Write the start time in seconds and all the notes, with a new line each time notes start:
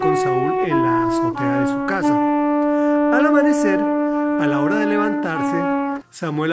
0.00 F#4
0.67 E4
1.32 C#4
1.98 D4
5.31 C#4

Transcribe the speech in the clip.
con Saúl en la azotea de su casa. Al amanecer, a la hora de levantarse, Samuel